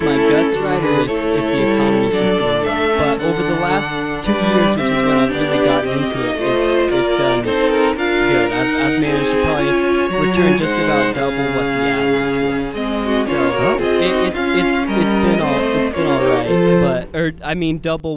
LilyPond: <<
  \new Staff \with { instrumentName = "violin" } { \time 4/4 \tempo 4 = 113 a'4. b'8 cis''2 | d''4 e''4 fis''2 | d''4 e''4 d''4 dis''4~ | dis''4 d''4 c''8 ais'8 f''4 |
fis''4 gis''2 ais''8 gis''8 | fis''4 f''2. | dis''4 cis''4 dis''4 f''4 | dis''2 cis''4 c''4 | }
  \new Staff \with { instrumentName = "violin" } { \time 4/4 e'4 fis'8 gis'8 a'2~ | a'1 | b'4 g'2. | c''4 ais'4 a'4 ais'4~ |
ais'4 gis'4 cis''2 | c''4 gis'2.~ | gis'8 fis'8 f'8 ais'8 gis'8 fis'8 f'4 | ais'4 c''4 f'8 g'8 a'4 | }
  \new Staff \with { instrumentName = "viola" } { \time 4/4 cis'4 d'4 e'2 | d'4. cis'8 d'2~ | d'4 c'4 d'4 c'8 dis'8 | f'2 dis'4 f'4 |
dis'2 f'4 fis'8 f'8 | dis'4 cis'2. | c'4 cis'8 fis'8 f'8 dis'8 cis'4~ | cis'4 c'4 cis'8 dis'8 f'4 | }
  \new Staff \with { instrumentName = "cello" } { \time 4/4 a4 d4 a4 g4 | fis8 d8 a4 d2 | g4 c'4 b4 c'8 ais8 | a4 ais4 c'4 d'4 |
dis'4 c'4 cis'4 fis4 | gis4 cis2. | gis4 ais4 c'4 cis'4 | g4 a4 ais4 f4 | }
>>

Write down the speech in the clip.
my gut's right or if if the economy's just doing well. But over the last 2 years, which is when I've really gotten into it, it's it's done good. I've I've managed to probably return just about double what the average was. So Oh. it, it's it's it's been all it's been all right, but or I mean double